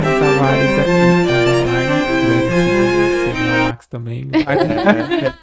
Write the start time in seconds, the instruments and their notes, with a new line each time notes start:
0.00 viola C4, cello C4, violin G4 E5
0.20 cello A#3, violin A5
0.43 cello A3, violin C5 G5
0.65 cello G3
0.85 cello F3, viola F4, violin A5
1.23 cello A#3, violin D5 G5
1.45 violin A5
1.53 violin A#5
1.65 cello C4, violin C5 G5
1.86 viola D4
2.04 cello C3, viola E4
2.48 cello F3, viola F4, violin G#5
2.69 cello G3
2.90 cello G#3
3.11 cello A#3
3.31 cello C4, viola D#4, violin G5
3.48 violin A#4